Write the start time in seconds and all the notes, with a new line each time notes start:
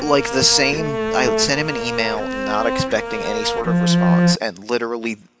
0.00 A#3
0.76 A3
1.48 A#3
2.18 C4
2.92 A#3
3.65 F3